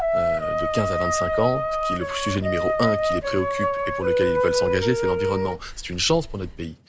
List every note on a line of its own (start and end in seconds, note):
0.00 0.39 E5
0.39 1.99 D#5
1.99 2.39 C#5
2.41 3.21 D#5
3.21 4.01 C#5
4.01 4.79 B4
4.79 5.59 A#4